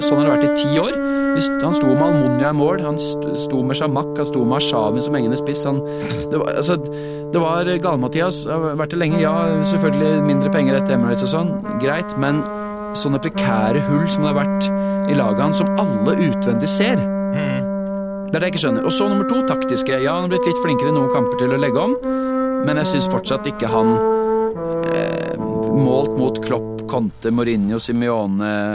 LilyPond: \new Staff \with { instrumentName = "bassoon" } { \time 4/4 \tempo 4 = 71 d'4 cis'4 d'4 d4~ | d1~ | d2~ d8. g4~ g16~ | g4.~ g16 gis2 g16~ |
g1~ | g2 c'2 | b2 c'4 fis8 gis8 | a4 e4 a,2 | }